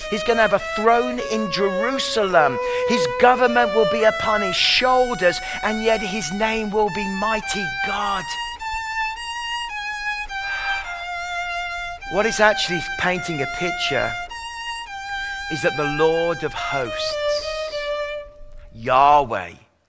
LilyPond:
\new Staff \with { instrumentName = "violin" } { \time 4/4 \tempo 4 = 105 dis''4 e''8 dis''8 cis''2 | b'2 d''4 e''4 | fis''1 | a''4 g''4 ais''4 a''4 |
ais''4 gis''4 g''4 f''4~ | f''4 g''2 f''4~ | f''4 ais''4 g''2~ | g''4 f''8 dis''8 d''8 dis''8 d''4 | }